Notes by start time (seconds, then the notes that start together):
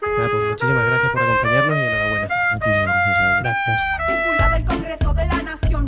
0.02 G#4
0.60 A#4
1.15 C5
1.44 D5
1.70 D#5
2.29 F5
2.60 D#5
2.86 F5
3.44 G5
3.98 E5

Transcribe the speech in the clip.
Nada, pues muchísimas gracias por acompañarnos y enhorabuena. Muchísimas gracias, Raúl. Gracias. La cúpula del Congreso de la Nación.